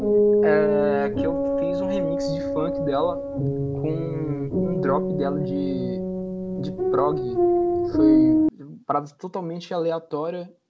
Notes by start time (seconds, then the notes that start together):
0.00 G#3
1.15 C#4
3.38 C#3
4.53 F#3
6.78 F#4
7.34 F4
7.93 D#4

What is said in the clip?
É, que eu fiz um remix de funk dela com um drop dela de, de prog. Foi uma parada totalmente aleatória.